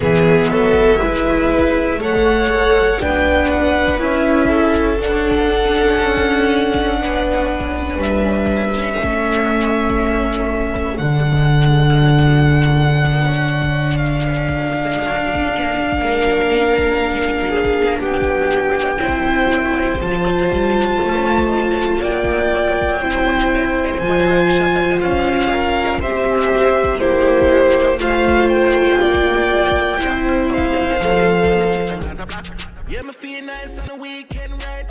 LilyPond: <<
  \new Staff \with { instrumentName = "violin" } { \time 4/4 \tempo 4 = 60 e''2 fis''4 g''8 fis''8 | e''4 fis''2. | e''2. fis''4~ | fis''2 f''2~ |
f''2 g''2 | a''2 g''2 | gis''4 f''4 e''4 c''4 | f''8 g''2 f''4. | }
  \new Staff \with { instrumentName = "violin" } { \time 4/4 gis'8 a'8 b'4 cis''4 b'4~ | b'8 a'2~ a'8 b'4~ | b'4 a'2.~ | a'1 |
ais'4. gis'8 g'4 c''4~ | c''2 d''4 c''4~ | c''4. ais'8 c''4 g'4 | c''4 d''4 c''2 | }
  \new Staff \with { instrumentName = "viola" } { \time 4/4 b4 e'4 a'4 d'4 | e'4 d'2.~ | d'4 cis'2 d'4~ | d'1~ |
d'2. e'4 | f'2. e'4 | f'2 g'4 e'4 | f'2 e'4 a'4 | }
  \new Staff \with { instrumentName = "double bass" } { \time 4/4 e8 fis8 gis4 a4 b4 | cis'4 d'4 cis'4 b4 | g4 a2 d4~ | d2. d'4 |
ais2 b4 c'4 | f8 g8 a4 ais4 c'4 | f4 cis'4 c'4 ais4 | a4 ais4 c'4 f4 | }
>>